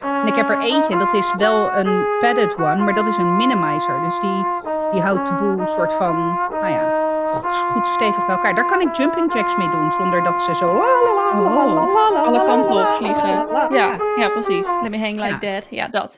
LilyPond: \new Staff \with { instrumentName = "trombone" } { \time 4/4 \tempo 4 = 129 cis'4. dis'8 f'4 fis'4 | gis'4. fis'8 f'2~ | f'2 dis'4 cis'4 | dis'4 f'4 dis'2 |
f'2. e'4 | f'1~ | f'2 dis'2 | d'4 dis'8 g'8 gis'4 g'8 f'8 | }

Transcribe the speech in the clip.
En ik heb er eentje en dat is wel een padded one, maar dat is een minimizer. Dus die, die houdt de boel soort van, nou ja, goed stevig bij elkaar. Daar kan ik jumping jacks mee doen, zonder dat ze zo la la la la la alle kanten op vliegen. Ja, ja, precies. Let me hang like that. Ja, dat.